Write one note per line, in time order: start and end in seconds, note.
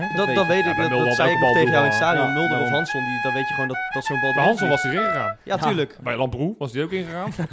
0.00 1.24 G#5
1.24 1.64 A5
1.64 2.05 G#5
2.05 2.87 F#5
2.87 3.70 G#5
3.72 3.90 F#5
3.90 4.01 G#5
4.04 4.12 A5
4.12 4.54 G#5
4.56 4.95 F#5
4.95 5.37 E5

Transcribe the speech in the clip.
Hè? Dat, dat, weet dat ik. Dat, Mulder dat zei ik nog tegen jou in het stadion. Ja, Mulder of. Hanson, die, dan weet je gewoon dat, dat zo'n bal Bij Hanson was hij erin gegaan. Ja, tuurlijk. Bij Lamproe was hij ook ingegaan.